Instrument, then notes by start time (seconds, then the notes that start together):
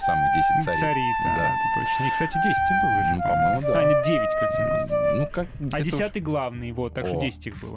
flute
0.00 G5
0.65 A5
2.31 G5
3.17 F5
3.62 D5
4.02 D#5
4.89 D5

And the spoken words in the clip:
самые 10 царей. Цари, да, это точно. И, кстати, 10 и было же, Ну, по-моему, да. А, нет, 9 кольценосцев. Ну, как... А где-то уж- 10 главный, вот, так что О, 10 их было.